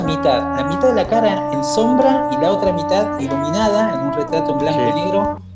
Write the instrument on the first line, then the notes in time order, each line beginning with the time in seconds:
trombone
0.00 C#4
1.08 D4
3.23 E4
4.29 D4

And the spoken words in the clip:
mitad, la mitad de la cara en sombra y la otra mitad iluminada en un retrato en blanco Sí. y negro,